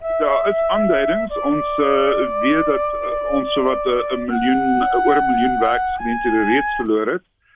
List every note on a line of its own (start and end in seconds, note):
0.00 1.29 E5
1.29 4.27 D5
4.27 5.97 F#5
5.97 6.83 G#5